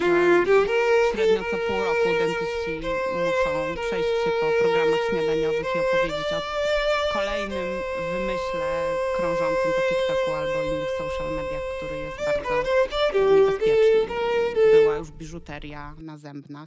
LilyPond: \new Staff \with { instrumentName = "violin" } { \time 4/4 \tempo 4 = 128 f'4 g'8 ais'4 a'8 ais'4~ | ais'2 c''2 | ais'1 | c''4 d''2. |
c''1~ | c''1~ | c''2 d''8 b'8 c''8 d''8 | g'4 a'4 ais'4 a'4 | }